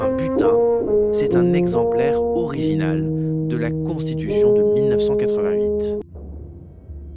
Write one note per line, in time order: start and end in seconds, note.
0.00 0.40 C4
0.41 0.84 A#3
0.86 1.29 G#3
1.31 1.72 F3
1.72 2.54 A#3
2.54 4.25 D#3
4.29 6.00 G#3